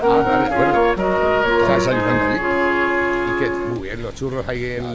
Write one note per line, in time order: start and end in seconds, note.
0.00 0.23 A#3
0.00 0.25 C#4
0.00 0.50 A#4
0.00 0.46 F#5
0.23 0.47 C4
0.23 0.48 D#4
0.46 0.74 C#4
0.46 0.97 F4
0.46 0.73 G#4
0.46 0.94 F5
0.73 0.95 A#3
0.73 0.97 C#5
0.95 1.19 F#3
0.95 1.44 F#4
0.95 1.91 A#4
0.95 1.43 D#5
1.21 1.44 G#3
1.43 1.65 A#3
1.43 1.90 F4
1.43 1.89 C#5
1.65 1.89 F#3
1.89 2.37 G#3
1.89 2.37 D#4
1.89 3.80 G#4
1.89 2.36 C5
2.36 3.80 C#3
2.36 3.81 F4
2.36 3.78 C#5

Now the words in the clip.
Ah, vale, de acuerdo. Está, bien. Está O sea, desayunando allí. ¿Y qué? Muy bien, los churros ahí en Claro,